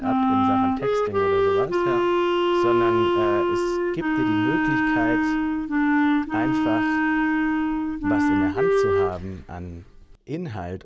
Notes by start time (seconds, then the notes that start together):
0.00 C4
0.79 G#4
1.11 G4
1.68 F4
3.98 D#4
5.68 D4
6.26 D#4
7.98 D4
8.54 G4